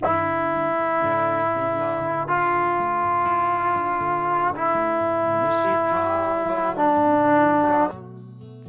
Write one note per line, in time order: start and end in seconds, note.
0.03 2.27 E4
2.27 4.54 F4
4.55 6.76 E4
6.76 7.89 D4